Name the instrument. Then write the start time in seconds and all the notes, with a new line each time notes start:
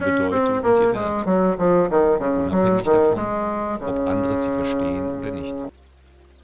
bassoon
0.00 C#4
0.30 C4
0.63 A#3
0.94 G#3
1.25 F#3
1.58 F3
1.90 D#3
2.18 C#3
2.51 F#3
2.84 D#3
3.15 G#3
3.79 C#3